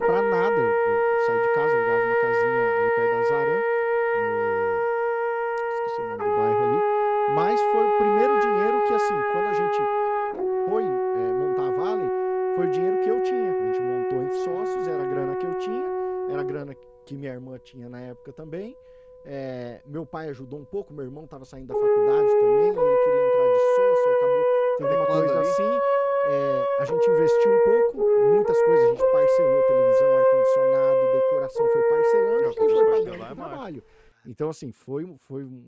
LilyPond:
\new Staff \with { instrumentName = "horn" } { \time 4/4 \tempo 4 = 58 ais'1~ | ais'2 gis'2~ | gis'2 fis'2~ | fis'1 |
b'1~ | b'4 gis'4 b'2 | cis''2 ais'4 gis'8 ais'8 | c''2~ c''8 ais'4 a'8 | }